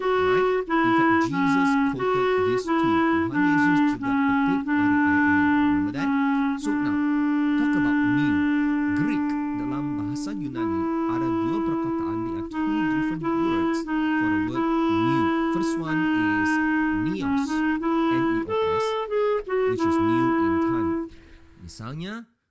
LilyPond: \new Staff \with { instrumentName = "clarinet" } { \time 4/4 \tempo 4 = 91 fis'4 e'4 cis'4 fis'4 | e'4 d'4 cis'4 d'4~ | d'4 cis'4 d'2~ | d'1 |
e'2. dis'4 | e'4 dis'4 e'2 | dis'2 cis'8 dis'8 e'4 | a'4 gis'8 fis'8 e'2 | }